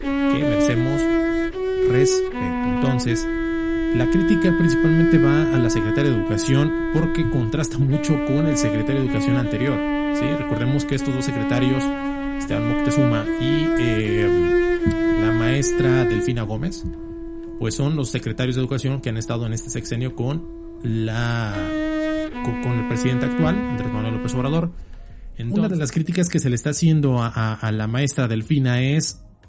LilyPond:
\new Staff \with { instrumentName = "viola" } { \time 4/4 \tempo 4 = 78 cis'8 d'8 e'4 fis'4 b4 | e'1~ | e'2~ e'16 d'4. cis'16~ | cis'16 d'2 cis'4.~ cis'16~ |
cis'16 d'4 e'4 f'4 e'8.~ | e'16 f'4 e'2~ e'8.~ | e'1 | dis'4 b2. | }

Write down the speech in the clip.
que merecemos respeto. Entonces, la crítica principalmente va a la secretaria de Educación porque contrasta mucho con el secretario de Educación anterior. ¿Sí? Recordemos que estos dos secretarios, Esteban Moctezuma y eh, la maestra Delfina Gómez, pues son los secretarios de educación que han estado en este sexenio con la con, el presidente actual, Andrés Manuel López Obrador. Una de las críticas que se le está haciendo a, la maestra Delfina es